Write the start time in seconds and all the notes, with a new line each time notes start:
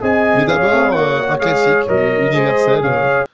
0.00 C4 G#4 D#5 G#5
0.47 C#4 C#5 F5
0.72 C4
0.91 A#3 F#4 F#5
1.39 G#3 G#4 F5
1.87 F#3 A#4 D#5
2.34 G#3 G#4 C5
2.80 C#3 C#5 F5